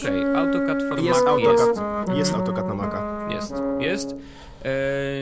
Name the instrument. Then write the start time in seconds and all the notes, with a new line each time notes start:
bassoon
0.00 C#4
1.05 B3
1.39 A#3
1.74 G#3
2.05 F#3
2.80 G#3
3.48 C#3